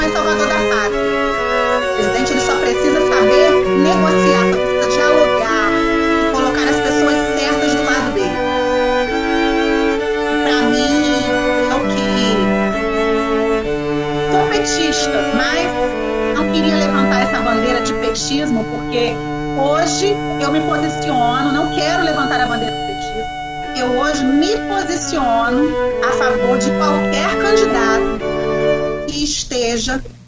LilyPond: <<
  \new Staff \with { instrumentName = "violin" } { \time 4/4 \tempo 4 = 66 dis''4 e''4 fis''4 d''4 | cis''4 d''4 e''4 fis''4~ | fis''4 g''2 fis''4~ | fis''4 e''2 fis''4~ |
fis''2 e''2 | fis''1~ | fis''1~ | fis''4 e''2 d''4 | }
  \new Staff \with { instrumentName = "violin" } { \time 4/4 c''4 cis''2 b'4 | ais'4 b'4 a'2~ | a'4 b'4 a'2 | b'2 a'2~ |
a'4 b'2 a'4~ | a'1~ | a'1 | b'2 a'8 g'8 fis'4 | }
  \new Staff \with { instrumentName = "viola" } { \time 4/4 gis'2 fis'2~ | fis'2 e'4 d'4~ | d'2 e'4 d'4~ | d'2 cis'4 d'4~ |
d'2. cis'4 | d'1~ | d'1~ | d'2 cis'4 a4 | }
  \new Staff \with { instrumentName = "cello" } { \time 4/4 gis4 cis'8 b8 ais4 b4 | fis4 b4 cis'4 d'4 | cis'4 b4 cis'4 d'4 | b4 g4 a4 d4 |
d'8 cis'8 b8 a8 g4 a4 | d1~ | d2 d'4. cis'8 | b8 a8 g4 a4 d4 | }
>>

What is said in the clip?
é salvador da pátria. O presidente ele só precisa saber negociar, só precisa dialogar e colocar as pessoas certas do lado dele. E para mim, eu que sou petista, mas não queria levantar essa bandeira de petismo, porque hoje eu me posiciono, não quero levantar a bandeira do petismo, eu hoje me posiciono a favor de qualquer candidato que esteja